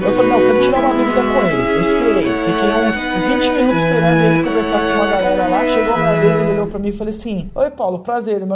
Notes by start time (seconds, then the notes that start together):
0.00 B2 D#4 F#4 B4
0.56 C#4
0.73 G#3 B3 E4 E5
1.11 F#4
1.49 C#4 E4 G#4
2.23 A3 C#5 F#5
2.94 B3 D#4 B4
3.69 E3 E4 G#5
4.44 A3 C#5 F#5
5.19 B3 D#4 B4
5.53 E5
5.92 E3 G#4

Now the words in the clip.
Eu falei: não, eu quero tirar uma dúvida com ele. Eu esperei, fiquei uns, uns 20 minutos esperando ele conversar com uma galera lá. Chegou a minha vez, ele olhou para mim e falou assim: Oi, Paulo, prazer, meu